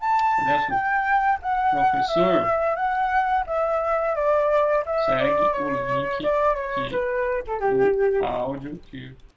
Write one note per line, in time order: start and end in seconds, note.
0.00 0.69 A5
0.70 1.39 G5
1.42 2.07 F#5
2.07 2.75 E5
2.75 3.44 F#5
3.46 4.15 E5
4.15 4.84 D5
4.86 5.19 E5
5.19 5.53 D5
5.53 6.22 C#5
6.23 6.55 D5
6.55 6.89 C#5
6.91 7.43 B4
7.47 7.59 A4
7.59 8.28 G4